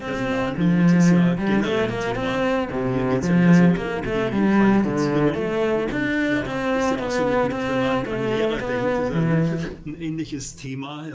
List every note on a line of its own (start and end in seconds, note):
0.00 0.54 C4
0.57 1.37 F3
1.38 1.64 G3
1.64 1.89 A3
1.89 2.15 A#3
2.15 2.68 C4
2.71 3.21 C3
3.21 3.75 F3
3.76 4.03 A#3
4.05 4.31 A3
4.31 4.84 G3
4.84 5.34 D3
5.34 5.88 A3
5.91 6.45 D4
6.45 6.98 C4
6.98 7.50 B3
7.50 8.04 C4
8.05 8.59 A3
8.59 9.11 B3
9.11 9.65 E3